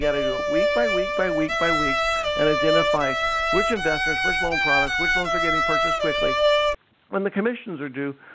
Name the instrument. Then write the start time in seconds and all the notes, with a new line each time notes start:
violin
0.01 D5
1.48 E5
2.23 D5
3.00 E5
3.76 F#5
4.50 G5
4.86 F#5
5.24 E5
5.99 D5